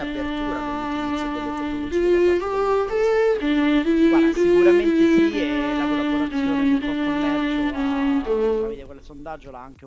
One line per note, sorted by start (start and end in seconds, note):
0.00 1.91 D4
1.91 2.40 F4
2.40 2.88 G4
2.89 3.38 A4
3.41 3.84 D4
3.84 4.33 E4
4.36 4.83 F4
4.83 5.31 E4
5.32 6.29 D4
6.31 6.80 C#4
6.81 7.73 D4
7.73 8.22 C#4
8.25 8.74 A3